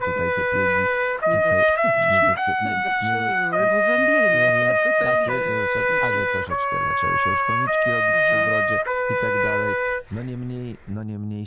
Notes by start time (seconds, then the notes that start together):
0.00 B4
1.21 D#5
1.76 E5
2.36 F#5
3.51 D#5
5.28 B4
6.49 C#5
7.66 D#5
8.86 B4